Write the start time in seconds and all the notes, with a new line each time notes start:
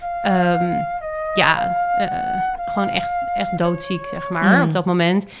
0.00 F5
1.01 D#5
1.55 F5
2.05 F#5
2.57 F5
3.61 C#5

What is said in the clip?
ehm, ja, eh, gewoon echt, echt doodziek, zeg maar, Mm. op dat moment.